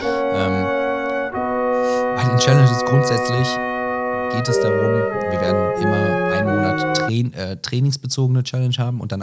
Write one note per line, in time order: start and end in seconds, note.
0.00 1.33 A#3
0.00 1.31 C#4
0.00 1.32 C#5
0.00 1.32 F#5
1.31 4.48 B3
1.31 4.44 F#4
1.31 4.46 B4
1.31 5.78 D#5
4.46 5.14 G3
4.46 5.10 A#4
4.46 5.13 C#5
5.10 5.45 G#3
5.10 6.42 G#4
5.10 5.80 C5
5.45 5.76 F#3
5.76 6.42 F3
5.76 6.78 C#5
5.76 6.45 G#5
6.43 7.09 D#3
6.43 7.09 F#4
6.43 7.09 F#5
6.78 7.09 C5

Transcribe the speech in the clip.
Ähm, bei den Challenges grundsätzlich geht es darum, wir werden immer einen Monat Train, äh, trainingsbezogene Challenge haben und dann